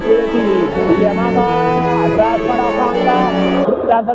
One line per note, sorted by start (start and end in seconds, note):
0.00 0.34 A3
0.00 1.46 C#4
0.00 0.71 E4
0.00 1.47 A4
0.34 0.71 G#3
0.73 1.45 F#3
0.73 1.08 F#4
1.08 1.81 A4
1.45 2.18 E3
1.45 2.94 E4
1.45 2.20 B4
1.83 2.19 G#4
2.19 2.56 A3
2.19 3.65 A4
2.19 2.93 C#5
2.57 2.92 G#3
2.92 3.65 F#3
2.92 3.28 D4
2.92 3.65 D5
3.28 3.65 C#4